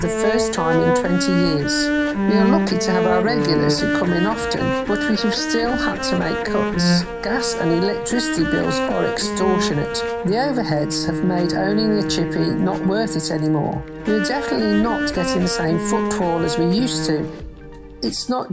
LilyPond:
\new Staff \with { instrumentName = "cello" } { \time 4/4 \tempo 4 = 111 a4 b4 cis'4 d'4 | g4 a4 d4 d'8 dis'8 | ais8 c'8 d'8 ais8 dis'8 d'8 c'8 ais8 | gis8 f8 ais2 dis'8 d'8 |
c'8 ais8 gis4 ais4 dis4~ | dis1~ | dis2 d'8 ais8 dis'8 d'8 | c'8 ais8 gis4 ais4 dis4 | }